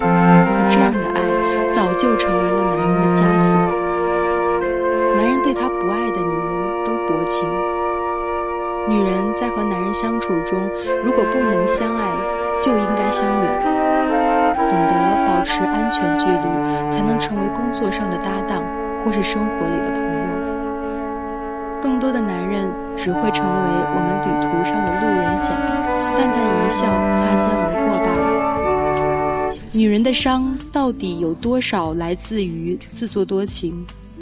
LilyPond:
<<
  \new Staff \with { instrumentName = "flute" } { \time 4/4 \tempo 4 = 65 f''4 c''4 d''4 dis''4 | d''4 c''4 d''2~ | d''2.~ d''8. c''16~ | c''8. d''2 dis''8 f''8 g''16~ |
g''8. fis''2 e''4~ e''16~ | e''1~ | e''4 fis''2.~ | fis''4 e''4. d''4. | }
  \new Staff \with { instrumentName = "flute" } { \time 4/4 a'8 ais'8 c''4. ais'4 a'8 | ais'4 c''4 ais'2~ | ais'2.~ ais'8. c''16~ | c''8. ais'4 gis'8 g'4 a'8 ais'16~ |
ais'16 a'2.~ a'8.~ | a'1~ | a'1 | b'2 a'2 | }
  \new Staff \with { instrumentName = "saxophone" } { \time 4/4 c'4 f'2.~ | f'1~ | f'1~ | f'2~ f'8. dis'4 e'16~ |
e'8. d'2 cis'4~ cis'16~ | cis'1~ | cis'4 d'2.~ | d'2 cis'4 fis'4 | }
  \new Staff \with { instrumentName = "cello" } { \time 4/4 f8 g8 a4 ais4 f4 | ais4 a4 ais2~ | ais2.~ ais8. a16~ | a8. ais4 b4 c'4 cis'16~ |
cis'8. d'4 d4 a4~ a16~ | a1~ | a4 d2 d'8 cis'8 | b8 a8 g4 a4 d4 | }
>>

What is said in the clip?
可这样的爱早就成为了男人的枷锁。男人对他不爱的女人都薄情。女人在和男人相处中，如果不能相爱，就应该相远。懂得保持安全距离，才能成为工作上的搭档，或是生活里的朋友。更多的男人只会成为我们旅途上的路人甲，淡淡一笑，擦肩而过罢了。女人的伤到底有多少来自于自作多情？